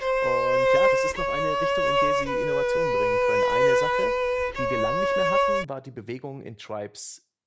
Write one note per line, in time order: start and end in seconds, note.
0.00 1.13 C5
1.15 2.25 C#5
2.25 4.52 B4
4.54 5.64 C#5